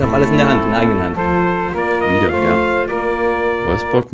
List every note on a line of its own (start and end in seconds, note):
0.00 1.15 A3
0.00 1.17 C4
0.00 1.13 E4
0.00 1.17 A4
1.13 1.72 F3
1.13 4.03 F4
1.13 1.71 A4
1.13 1.75 C5
1.72 2.31 A#3
1.72 2.30 A#4
1.72 2.00 D5
2.00 2.28 D#5
2.28 2.89 A3
2.28 2.88 C5
2.28 2.86 F5
2.87 4.03 A#3
2.87 4.03 A#4
2.87 4.02 D5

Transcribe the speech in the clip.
noch alles in der Hand, in der eigenen Hand. Wieder, ja. Wolfsburg